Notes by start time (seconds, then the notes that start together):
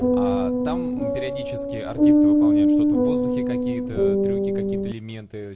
0.00 B3
0.97 C#4
1.97 D4
2.93 B3
3.95 G3